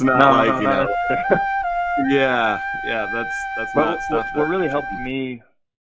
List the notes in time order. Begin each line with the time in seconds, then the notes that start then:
0.03 D#5
0.84 F5
1.23 G5
1.63 F5
2.03 G5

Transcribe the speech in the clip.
not no, like no, you know. yeah, yeah, that's that's but not stuff. What, that what really helped me,